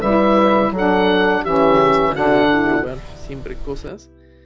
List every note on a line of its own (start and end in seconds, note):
0.00 0.71 G3
0.00 0.73 E4
0.00 0.71 B4
0.00 0.71 E5
0.71 1.41 F#3
0.71 1.45 D4
0.71 1.41 A4
0.77 1.45 F#5
1.41 2.14 E3
1.41 2.15 C#4
1.41 2.12 G4
1.41 2.15 E5
2.12 2.85 D3
2.12 2.85 D4
2.12 2.48 F#4
2.12 2.85 F#5
2.52 2.87 E4